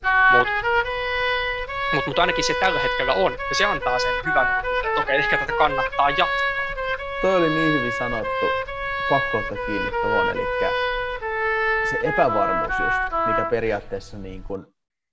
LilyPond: \new Staff \with { instrumentName = "oboe" } { \time 4/4 \tempo 4 = 142 fis'4 gis'8 ais'8 b'2 | cis''4 b'2. | cis''4 b'4 fis'4 b'8 a'8 | gis'4 ais'8 c''8 cis''2 |
c''8 cis''2. c''8~ | c''8 cis''2 b'4 ais'8~ | ais'8 b'2 a'4.~ | a'8 gis'8 e'4 fis'4 e'4 | }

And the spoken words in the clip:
Mutta mut, mut ainakin se tällä hetkellä on, ja se antaa sen hyvän olotunteen, että okei, ehkä tätä kannattaa jatkaa. Toi oli niin hyvin sanottu, pakko ottaa kiinni tuohon, eli se epävarmuus just, mikä periaatteessa niin kun